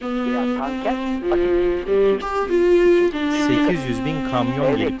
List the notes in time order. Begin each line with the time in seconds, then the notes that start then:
0.01 B3
0.62 C4
1.22 F3
1.86 G3
2.21 G4
2.49 F4
3.12 D4
3.73 C4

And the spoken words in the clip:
veya tanker asit e, için 800 bin kamyon evet, gelip